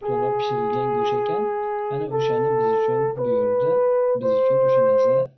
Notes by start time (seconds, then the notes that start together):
0.01 G#4
2.11 A4
3.17 B4
4.21 C5